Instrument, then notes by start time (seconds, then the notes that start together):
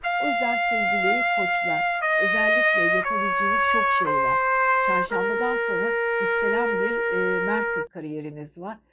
trumpet
0.03 F5
2.01 D#5
3.04 C#5
4.05 C5
5.11 A#4